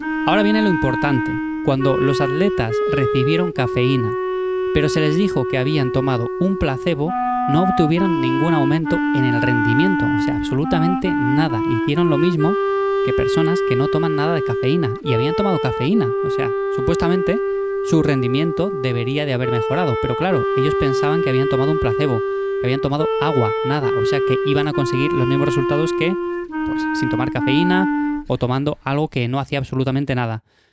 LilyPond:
\new Staff \with { instrumentName = "clarinet" } { \time 4/4 \tempo 4 = 68 dis'2 fis'4 gis'4 | fis'1 | b4 e'4 d'2 | c'8 d'8 e'8 f'8 g'2~ |
g'4 a'4 g'2~ | g'2 a'4 g'4~ | g'2 a'4 g'4 | f'2 dis'4 d'4 | }